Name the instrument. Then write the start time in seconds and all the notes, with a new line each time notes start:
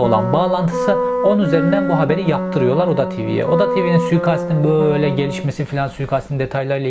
bassoon
0.00 F#3
0.69 B3
1.40 C#4
2.06 F#3
3.43 B3
4.11 F3
4.77 F#3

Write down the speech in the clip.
olan bağlantısı onun üzerinden bu haberi yaptırıyorlar Oda TV'ye. Oda TV'nin suikastin böyle gelişmesi filan suikastin detaylarıyla